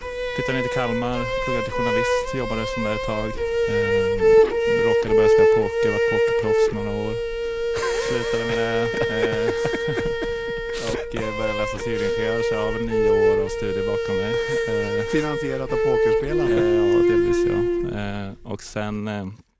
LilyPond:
\new Staff \with { instrumentName = "viola" } { \time 4/4 \tempo 4 = 107 b'2 c''4 b'4 | c''2 ais'4. a'8 | ais'4 a'4 ais'4. a'8 | ais'1~ |
ais'1 | c''4 ais'2 a'4 | ais'1 | a'4 f'2. | }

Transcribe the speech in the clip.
flyttade ner till Kalmar, pluggade till journalist, jobbade som där ett tag. Råkade börja spela poker, varit pokerproffs i några år. Slutade med det. Eh, och eh, började läsa civilingenjör, så jag har väl nio år av studier bakom mig. Eh, Finansierat av pokerspelarna? Eh, ja, delvis ja. Eh, och sen eh,